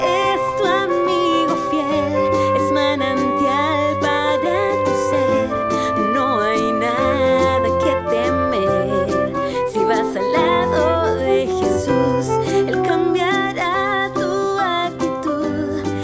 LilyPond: \new Staff \with { instrumentName = "saxophone" } { \time 4/4 \tempo 4 = 142 c''2 cis''2~ | cis''4 c''2 cis''4~ | cis''2 c''2~ | c''4 d''2.~ |
d''4 c''2 d''4~ | d''4 cis''8 d''8 cis''8 b'8 a'4 | b'2 a'8 g'8 fis'4 | b'4 a'8 g'8 fis'2 | }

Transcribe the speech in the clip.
es tu amigo fiel, es manantial para tu ser. No hay nada que temer si vas al lado de Jesús, Él cambiará tu actitud.